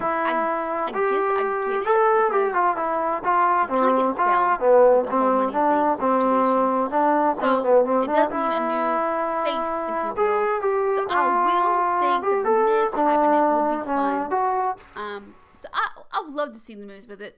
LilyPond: \new Staff \with { instrumentName = "trombone" } { \time 4/4 \tempo 4 = 130 e'2 g'2 | a'4 g'8 f'8 e'4 f'4 | c'4 f'4 b4 c'4 | d'4 c'2 d'4 |
c'8 b8 c'8 d'8 e'2~ | e'2 gis'4 g'4 | f'2~ f'8 g'8 a'4 | d'2 cis'4 fis'4 | }